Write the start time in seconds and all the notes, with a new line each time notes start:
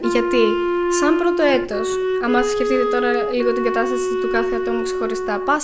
0.00 F4
1.68 F#4
2.24 G#4
3.36 F#4